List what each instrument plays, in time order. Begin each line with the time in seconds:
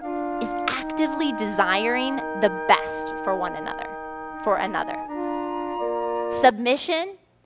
0.00 bassoon D4, saxophone F4, horn A#4, flute F5
0.73 bassoon D#4, saxophone D#4, flute G5
2.17 bassoon D#3
4.33 bassoon D#4
4.71 flute G#5
5.07 bassoon D4, saxophone F4, flute A#5
5.77 bassoon A#3, horn D5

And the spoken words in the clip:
is actively desiring the best for one another, for another. Submission